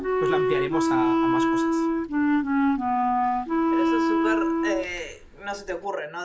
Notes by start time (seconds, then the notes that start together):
0.00 F#4
0.68 E4
2.08 D4
2.42 C#4
2.76 B3
3.46 E4